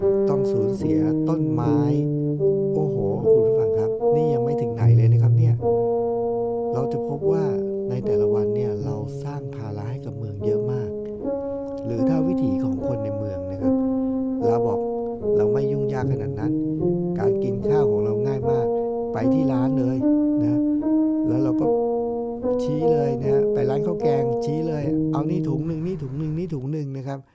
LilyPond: \new Staff \with { instrumentName = "tuba" } { \time 4/4 \tempo 4 = 75 g4 dis4 d4 g4 | a4 ais4 ais,4 ais4~ | ais4 g4 gis4 cis4~ | cis4 gis4 cis'4 c'4 |
cis'4 c'4 ais4 gis4 | cis8 dis8 f8 g8 gis4 ais4 | c'4 d'4 dis'4 ais4 | b8 ais8 gis4 ais4 dis4 | }